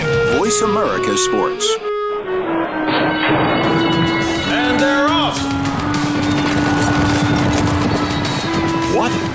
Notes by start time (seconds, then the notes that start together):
0.02 A#4
0.42 G#4
0.91 F#4
1.57 G#4
1.66 A4
1.79 G#4
2.23 F#4
2.43 E4
2.68 D#4
3.57 E4
4.44 D4
5.32 C#4
5.79 D4
8.43 E4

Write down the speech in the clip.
Voice America Sports. And they're off. What?